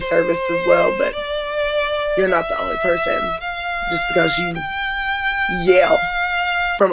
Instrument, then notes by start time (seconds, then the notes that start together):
violin
0.00 C5
1.12 D5
2.27 E5
3.40 F5
4.54 G5
5.66 F5